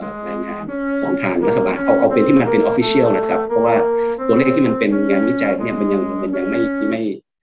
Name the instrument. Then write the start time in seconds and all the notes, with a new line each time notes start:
bassoon
0.00 G#3
0.67 C#4
1.41 A#3
1.74 C#4
2.09 C4
2.44 A#3
2.80 A3
3.48 A#3
4.17 C4
4.90 C#4
5.58 G#3
6.31 C#4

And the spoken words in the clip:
รายงาน ของทางรัฐบาลเอาเอาเป็นที่มันเป็น official นะครับ เพราะว่า ตัวเลขที่มันเป็นงานวิจัยเนี่ยมันยังมันยังไม่ไม่